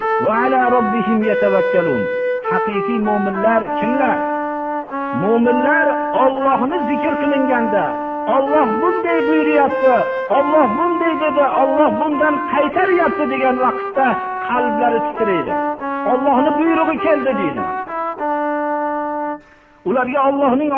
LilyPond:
\new Staff \with { instrumentName = "trombone" } { \time 4/4 \tempo 4 = 99 a'8 g'8 fis'4 b'2 | a'8 g'8 fis'8 e'8 d'2 | cis'4 d'4. cis'8 d'4~ | d'2 a'4 ais'4 |
c''4 f'2 dis'4 | f'4 g'2 fis'4 | d'4 e'8 d'8 cis'4 d'8 fis'8 | g'8 cis'8 fis'8 e'8 d'2 | }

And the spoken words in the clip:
وعلى ربهم يتوكلون haqiqiy mo'minlar kimlar mo'minlar ollohni zikr qilinganda olloh bunday buyuryapti olloh bunday dedi olloh bundan qaytaryapti degan vaqtda qalblari titraydi ollohni buyrug'i keldi deydi Ularga ollohning